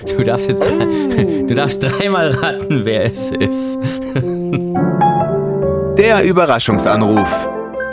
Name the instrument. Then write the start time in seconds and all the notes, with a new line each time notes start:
tuba
0.02 G3
3.15 C4
4.20 F3
5.27 G3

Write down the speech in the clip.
Du darfst jetzt, oh. du darfst dreimal raten, wer es ist. Der Überraschungsanruf.